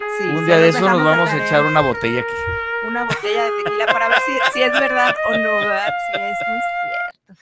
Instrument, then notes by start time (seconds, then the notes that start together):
trumpet
0.00 G#4
0.96 A#4
1.28 C5
1.93 A#4
3.23 G#4
3.87 C5
4.52 D5
5.15 D#5
5.82 F5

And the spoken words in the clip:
Sí, un día de eso nos vamos a echar una botella aquí. Una botella de tequila para ver si, si es verdad o no, ¿verdad? Sí, es muy cierto.